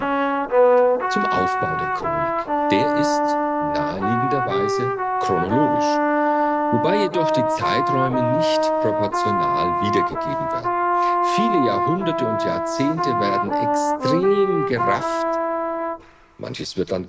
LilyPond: \new Staff \with { instrumentName = "trombone" } { \time 4/4 \tempo 4 = 120 cis'4 b4 fis'2 | e'4 d'2. | fis'4 g'4 fis'4 d'4~ | d'2~ d'16 dis'4 f'8.~ |
f'16 dis'2 f'4.~ f'16~ | f'16 e'4 f'2~ f'8. | e'2 f'4 d'4 | c'8 g'4 f'8 e'2 | }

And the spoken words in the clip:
Zum Aufbau der Chronik. Der ist naheliegenderweise chronologisch, wobei jedoch die Zeiträume nicht proportional wiedergegeben werden. Viele Jahrhunderte und Jahrzehnte werden extrem gerafft. Manches wird dann